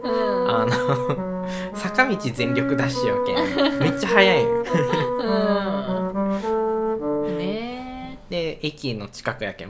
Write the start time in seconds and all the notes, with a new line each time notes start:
0.00 B3
1.15 F#3
1.71 G#3
2.36 C#4
2.92 B3
3.47 C#4
4.07 A#3
4.66 B3
5.25 G3
5.86 F#3
6.12 G3
6.41 A3
6.97 D3